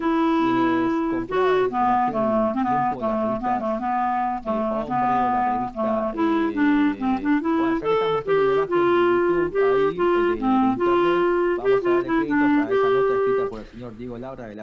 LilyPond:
\new Staff \with { instrumentName = "clarinet" } { \time 4/4 \tempo 4 = 142 e'2. fis'4 | b4 a4 c'16 b8. a4 | b8 a8 b4. a4 b8~ | b4. a4 e'4 d'8~ |
d'8 c'8 d'8 e'4 a'4 g'8~ | g'8 f'2 g'4 f'8~ | f'8 c'4 f'2 g'8 | f'8 e'8 d'4 g'2 | }